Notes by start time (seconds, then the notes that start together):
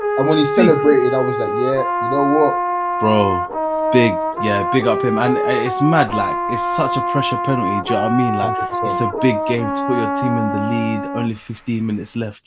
0.00 G#4
1.75 F4
3.53 D#4
4.36 F4
4.81 G4
5.23 G#4
5.65 F#4
6.10 F4
7.87 F#4
8.70 F4
9.16 D#4
9.57 C#4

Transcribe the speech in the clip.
And when he celebrated, I was like, yeah, you know what? bro. Big, yeah, big up him. And uh, it's mad, like it's such a pressure penalty. Do you know what I mean? Like 100%. it's a big game to put your team in the lead. Only 15 minutes left.